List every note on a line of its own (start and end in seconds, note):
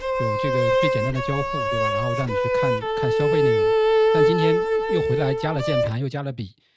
0.00 1.12 C5
1.15 2.27 C#5
2.28 2.80 B4
2.80 5.58 A4
5.58 5.86 D5